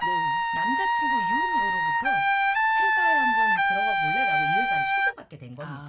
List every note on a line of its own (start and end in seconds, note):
0.00 2.04 A#5
2.04 2.55 G5
2.55 3.57 A5
3.57 5.11 G5